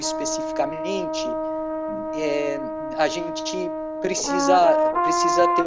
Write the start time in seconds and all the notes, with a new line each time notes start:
0.00 D#4
4.25 C#4
4.61 D#4
4.94 F4